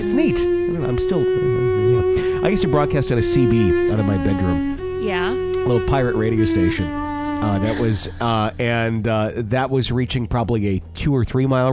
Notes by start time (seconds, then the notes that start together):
0.00 F4
0.78 F#4
3.16 F4
3.96 C#4
4.78 F#4
6.37 E4
6.76 D4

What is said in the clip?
it's neat. I don't know. I'm still, uh, yeah. I used to broadcast on a CB out of my bedroom, yeah. a little pirate radio station. Uh, that was, uh, and uh, that was reaching probably a two or three mile